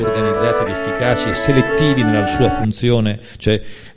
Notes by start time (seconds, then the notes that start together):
0.00 A3 E4 C#5
0.34 B3 D5
0.64 C#4 A4 E5
0.99 B3 D4
1.33 C#4 E4
1.67 A3 C#4
1.97 D4 F#5
2.31 C#4